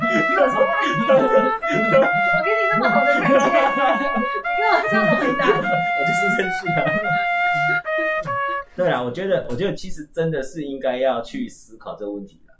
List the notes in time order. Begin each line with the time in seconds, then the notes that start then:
0.00 E5
0.41 C#5
1.19 A4
1.61 E5
2.03 F5
2.42 E5
2.83 F5
3.22 C#5
4.43 F5
4.83 D#5
5.22 C#5
5.63 F5
6.41 F#5
6.65 F5
6.85 D#5
7.03 F5
7.85 D#5
8.25 C#5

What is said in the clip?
给我重来。我给你那么好的台阶，你跟我这样的回答？我就是任性啊。对啊，我觉得，我觉得其实真的是应该要去思考这个问题的。